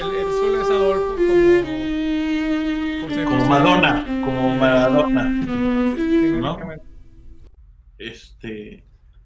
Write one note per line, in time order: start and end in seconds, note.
0.00 1.17 G4
1.17 1.63 F4
1.63 3.07 D#4
3.08 4.04 D4
4.06 5.47 C4
5.47 5.95 B3
5.97 6.45 E4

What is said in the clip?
Él, solo es Adolfo como José. Como Madonna, como Maradona. Este,